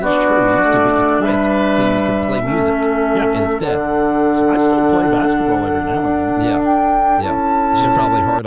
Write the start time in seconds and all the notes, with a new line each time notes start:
0.00 B3 D4 F#4 D5
0.63 A3
1.21 G3 B4 E5
2.42 A3 C#4 A4
3.60 D3 D4 F#5
6.02 D4
6.64 G5
7.20 C#4 E4 A5